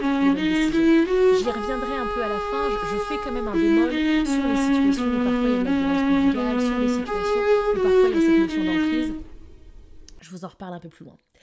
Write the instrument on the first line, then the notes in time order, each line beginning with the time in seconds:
viola
0.00 C#4
0.36 D#4
0.72 E4
1.06 F#4
1.44 G#4
3.54 E4
3.90 D#4
4.25 C#4
4.97 B3
5.65 C#4
6.34 B3
7.06 G#4
7.76 F#4
8.13 E4
8.48 D#4